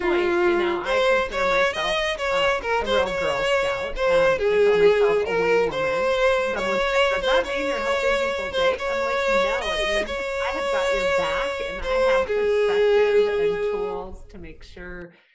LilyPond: \new Staff \with { instrumentName = "violin" } { \time 4/4 \tempo 4 = 137 f'2 c''4 cis''4 | dis''4 cis''4 ais'8 c''8 cis''4~ | cis''4 c''4 gis'2 | ais'4 c''2 cis''4~ |
cis''8 c''8 cis''2~ cis''8 c''8 | cis''2 dis''4 cis''4~ | cis''2. c''4 | gis'1 | }